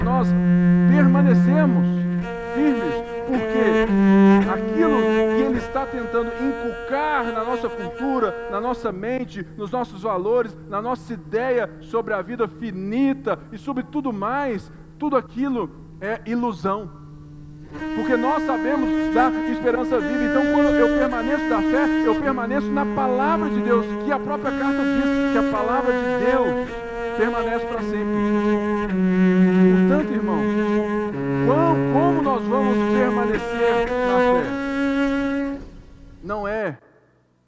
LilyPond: \new Staff \with { instrumentName = "cello" } { \time 4/4 \tempo 4 = 54 f2 ais4 a8 g8 | a4 ais2. | dis1~ | dis1 |
dis'2 d'4 dis'4 | gis2 cis'4 b4 | ais4 gis4 fis4 gis4 | cis4 gis4 ais8 b8 cis'4 | }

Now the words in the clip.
nós permanecermos firmes, porque aquilo que Ele está tentando inculcar na nossa cultura, na nossa mente, nos nossos valores, na nossa ideia sobre a vida finita e sobre tudo mais, tudo aquilo é ilusão porque nós sabemos da esperança viva. Então, quando eu permaneço da fé, eu permaneço na palavra de Deus, que a própria carta diz que a palavra de Deus permanece para sempre. Portanto, irmãos, como nós vamos permanecer na fé? Não é